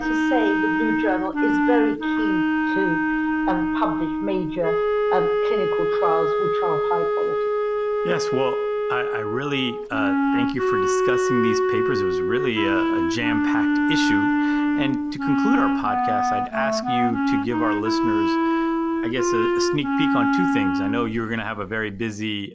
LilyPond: \new Staff \with { instrumentName = "clarinet" } { \time 4/4 \tempo 4 = 91 dis'2 d'4 dis'4~ | dis'2. gis'4~ | gis'1~ | gis'2. cis'4 |
fis'2. e'4 | d'2. cis'4 | b4 a8 b8 cis'8 dis'8 e'4~ | e'4 f'4 cis'2 | }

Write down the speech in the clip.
to say the Blue Journal is very keen to um, publish major um, clinical trials which are of high quality. Yes, well, I, I really uh, thank you for discussing these papers. It was really a, a jam packed issue. And to conclude our podcast, I'd ask you to give our listeners, I guess, a, a sneak peek on two things. I know you're going to have a very busy